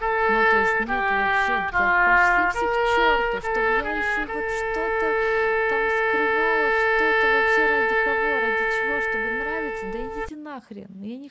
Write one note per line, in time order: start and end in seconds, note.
0.00 0.86 A4
0.87 1.72 G4
1.72 2.54 F4
2.54 3.40 A#4
3.43 3.83 A4
3.83 4.26 G#4
4.27 10.27 A4